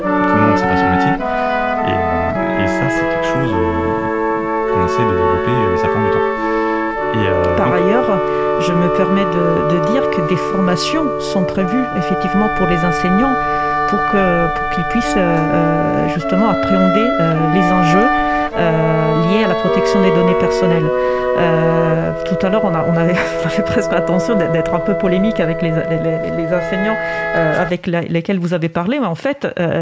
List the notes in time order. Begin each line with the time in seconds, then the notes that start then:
0.00 F#3 D4 A4 D5
0.60 C#4 F#5
1.18 G#3 B3 B4 E5
1.76 A4
2.33 F#3 E4 G#4
2.92 E3
3.47 A3 A4 C#5
4.63 F#4
5.82 G4
6.35 E4
6.94 D3 F#4 D5
11.56 A4 D5 F#5
15.02 D4
16.17 C#4 E5
17.33 D4 D5 F#5
18.50 A3 C#5 E5
19.62 A#3 G4
20.24 F#4
20.80 B3 B4 D#5
21.94 E3 G#4 E5
26.56 G#4